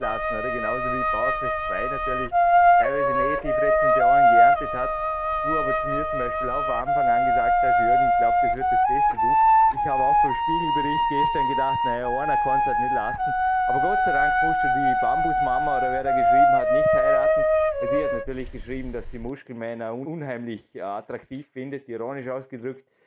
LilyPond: \new Staff \with { instrumentName = "flute" } { \time 4/4 \tempo 4 = 105 dis''1 | f''4 cis''4 dis''4 f''4 | dis''1 | f''2. fis''8 gis''8 |
a''4 gis''4 ais''2~ | ais''4 gis''2 fis''4~ | fis''1 | f''4 dis''2 cis''4 | }